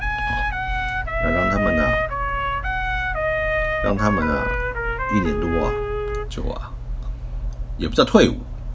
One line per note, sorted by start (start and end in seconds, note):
0.00 0.51 G#5
0.51 1.04 F#5
1.06 1.56 E5
1.56 2.08 D#5
2.09 2.62 C#5
2.63 3.14 F#5
3.14 3.93 D#5
3.96 4.21 C#5
4.21 4.73 B4
4.74 4.98 A#4
4.98 5.24 C5
5.24 6.29 G#4